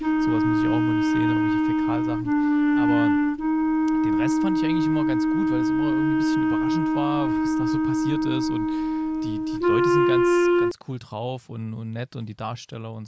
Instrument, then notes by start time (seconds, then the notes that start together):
clarinet
0.00 D#4
2.22 D4
3.36 D#4
9.60 F4